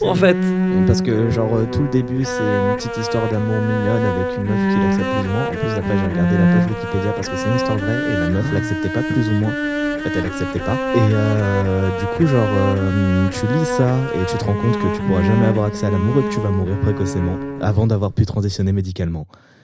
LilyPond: \new Staff \with { instrumentName = "cello" } { \time 4/4 \tempo 4 = 108 fis2 b,2 | b4 ais4 b2 | g4 c'8 ais8 a8 g8 f4 | ais4 c'4 d'4 dis'4~ |
dis'4 d'4 dis'8 cis'8 c'4 | cis'8 b8 ais4 c'4 cis'4 | b4 ais4 gis4 g4 | gis2 cis2 | }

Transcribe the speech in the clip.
en fait. Et Parce que, genre, euh, tout le début, c'est une petite histoire d'amour mignonne avec une meuf qui l'accepte plus ou moins. En plus, après, j'ai regardé la page Wikipédia parce que c'est une histoire vraie et la meuf Ah. l'acceptait pas plus ou moins. En fait, elle acceptait pas. Et euh, du coup, genre, euh, tu lis ça et tu te rends compte que tu pourras jamais avoir accès à l'amour et que tu vas mourir précocement avant d'avoir pu transitionner médicalement.